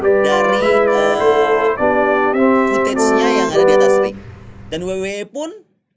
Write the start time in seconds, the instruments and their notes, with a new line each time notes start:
0.00 tuba G3, trombone G4, horn B4, trumpet D5
0.30 trombone F4
0.61 tuba G#3, trombone E4, trumpet E5
0.86 trumpet D5
1.18 tuba A3, horn A4, trumpet C5
1.76 tuba B3, trombone D4, horn G4, trumpet D5
2.33 tuba C4, trombone C4, trumpet E5
2.92 trombone A3, horn F#4, trumpet D5
3.22 trumpet C5
3.52 tuba G3, trombone B3, horn G4, trumpet D5